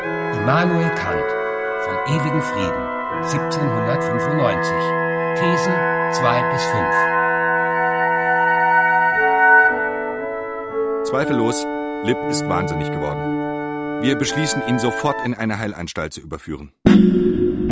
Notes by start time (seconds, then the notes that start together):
0.00 E3 E4 G#4 G#5
1.04 A3 C#5 F#5
2.06 B3 D#4 B4
2.60 E5
3.06 E3 B3 G#4
9.13 A3 C#4 A4
9.67 B3 D4
10.18 C#4 E4
10.68 A3 C#4
11.21 D4 F#5
12.21 D3
13.22 D4
14.26 C#4 E4 G5
15.05 A5